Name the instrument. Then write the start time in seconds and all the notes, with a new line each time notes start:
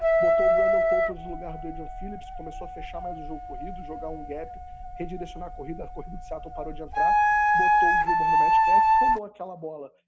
flute
0.00 E5
1.10 F#5
6.92 G#5
8.06 A5